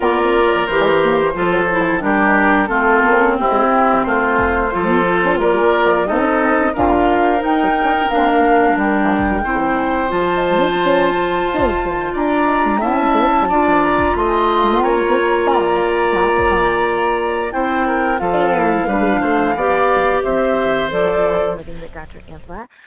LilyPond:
<<
  \new Staff \with { instrumentName = "flute" } { \time 4/4 \tempo 4 = 89 d''4 c''2 ais'4 | a'4 g'4 c''2 | d''4 dis''4 f''4 g''4 | f''4 g''2 a''4~ |
a''2 ais''4 a''4~ | a''8 ais''8 c'''4 ais''2~ | ais''2 g''4 f''4~ | f''2 e''4 d''4 | }
  \new Staff \with { instrumentName = "oboe" } { \time 4/4 ais'2 a'4 g'4 | f'4 e'4 f'4 a'4 | ais'4 a'4 ais'2~ | ais'2 c''2~ |
c''2 d''4 e''4 | d''4 dis''4 cis''4 d''4~ | d''2 c''8 ais'8 a'4 | b'8 c''8 d''4 c''2 | }
  \new Staff \with { instrumentName = "clarinet" } { \time 4/4 f'4 g'4 f'8 e'8 d'4 | c'2. f'4~ | f'4 dis'4 f'4 dis'4 | d'2 e'4 f'4~ |
f'2. e'4 | f'1~ | f'2 e'4 f'8 e'8 | d'4 g'2 a'4 | }
  \new Staff \with { instrumentName = "bassoon" } { \time 4/4 ais4 e4 f4 g4 | a8 ais8 c'4 a4 f4 | ais4 c'4 d'4 dis'4 | ais4 g4 c'4 f4~ |
f4 f'4 d'4 cis'4 | d'4 a4 ais2~ | ais2 c'4 f4 | g8 a8 b4 c'4 f4 | }
>>